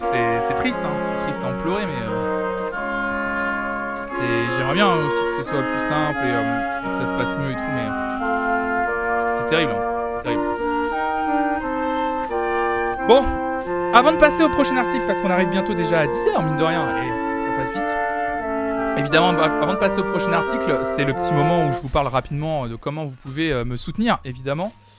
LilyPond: <<
  \new Staff \with { instrumentName = "flute" } { \time 4/4 \tempo 4 = 88 f'8 fis'8 gis'4 ais'4 c''4 | cis''1 | dis''4 f''4 dis''2 | f''4 d''2 ais''4 |
g''4 a''4 g''2 | a''1 | g''4 a''4 f''4 e''4 | d''2 e''4 f''4 | }
  \new Staff \with { instrumentName = "oboe" } { \time 4/4 cis'2. dis'4 | f'2 gis'4 ais'4 | gis'2 ais'4 gis'8 fis'8 | f'2. ais'4~ |
ais'4 c''4 d''4 c''4~ | c''1~ | c''8 ais'8 a'2~ a'8 g'8 | f'4 ais'2 a'4 | }
  \new Staff \with { instrumentName = "clarinet" } { \time 4/4 ais4 gis4 fis2 | gis2 f'2 | dis'4 cis'2 c'4~ | c'4 ais2 f'8 d'8 |
dis'2 f'4 e'4 | f'1 | e'2 d'4 cis'4 | d'4 g'2 f'4 | }
  \new Staff \with { instrumentName = "bassoon" } { \time 4/4 ais4 f4 fis4 dis4 | cis2 cis'8 c'8 ais4 | c'4 cis'4 fis4 gis4 | a4 ais2 d'8 ais8 |
dis'8 d'8 c'4 ais4 c'4 | f2~ f8 g8 a8 ais8 | c'4 cis'4 d'4 a4 | ais8 a8 g4 c'4 f4 | }
>>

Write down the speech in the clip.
C'est, c'est triste, hein. C'est triste à en pleurer, mais. J'aimerais bien aussi que ce soit plus simple et, euh, et que ça se passe mieux et tout, mais. C'est terrible, hein. C'est terrible. Bon, avant de passer au prochain article, parce qu'on arrive bientôt déjà à 10h, mine de rien, et ça passe vite. Évidemment, avant de passer au prochain article, c'est le petit moment où je vous parle rapidement de comment vous pouvez euh, me soutenir, évidemment.